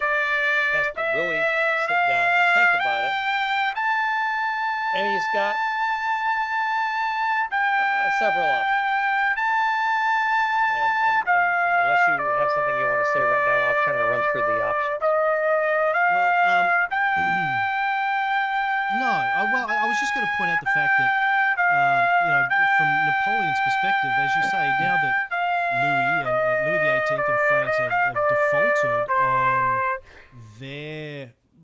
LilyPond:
\new Staff \with { instrumentName = "trumpet" } { \time 4/4 \tempo 4 = 64 d''4 e''4 f''4 g''4 | a''1 | g''2 a''2 | f''4 d''2. |
dis''4 f''4 g''2~ | g''4 gis''4 g''4 f''4 | g''2. f''4 | dis''4 d''8 dis''16 f''16 d''4 c''4 | }